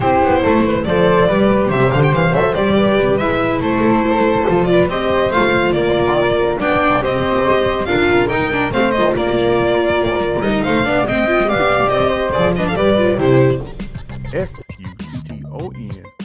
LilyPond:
<<
  \new Staff \with { instrumentName = "violin" } { \time 4/4 \tempo 4 = 141 c''2 d''2 | e''8 f''16 g''16 f''8 e''8 d''4. e''8~ | e''8 c''2~ c''8 d''8 dis''8~ | dis''8 f''4 d''2 g''8~ |
g''8 dis''2 f''4 g''8~ | g''8 f''8 dis''8 d''2~ d''8~ | d''8 dis''8 f''4 g''4 f''4 | dis''4 d''8 dis''16 f''16 d''4 c''4 | }
  \new Staff \with { instrumentName = "flute" } { \time 4/4 g'4 a'8 b'8 c''4 b'4 | c''2~ c''8 b'4.~ | b'8 a'2~ a'8 b'8 c''8~ | c''4. ais'2 d''8~ |
d''8 c''2 ais'4.~ | ais'8 c''4 ais'2~ ais'8~ | ais'4 c''8 d''8 dis''4 d''4~ | d''8 c''4 b'16 a'16 b'4 g'4 | }
  \new Staff \with { instrumentName = "viola" } { \time 4/4 e'2 a'4 g'4~ | g'4. a'8 g'4. e'8~ | e'2~ e'8 f'4 g'8~ | g'8 f'2. d'8~ |
d'8 g'2 f'4 dis'8 | d'8 c'8 f'2.~ | f'8 dis'4 d'8 c'8 f'8 g'4~ | g'4 gis'8 d'8 g'8 f'8 e'4 | }
  \new Staff \with { instrumentName = "double bass" } { \time 4/4 c'8 b8 a4 f4 g4 | c8 d8 e8 fis8 g4. gis8~ | gis8 a2 f4 c'8~ | c'8 a4 ais2 b8~ |
b8 c'2 d'4 dis'8~ | dis'8 a4 ais2~ ais8~ | ais8 g8 a8 b8 c'4 b4 | c'4 f4 g4 c4 | }
>>